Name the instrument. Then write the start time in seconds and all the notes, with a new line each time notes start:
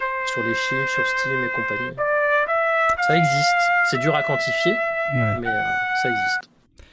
trumpet
0.00 C5
1.97 D5
2.47 E5
2.97 F5
3.93 E5
5.44 F#5